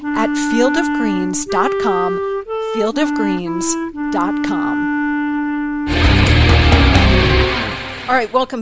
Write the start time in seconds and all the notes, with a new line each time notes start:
0.00 D4
1.46 G4
2.45 A4
2.91 D4
3.42 E4
3.92 D4
6.59 C#4
7.05 F#4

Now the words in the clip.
at fieldofgreens.com, fieldofgreens.com. All right, welcome